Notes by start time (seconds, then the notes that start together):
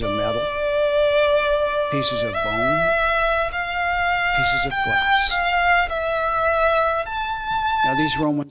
0.02 D5
2.33 E5
3.51 F5
4.70 G5
5.29 F5
5.89 E5
7.05 A5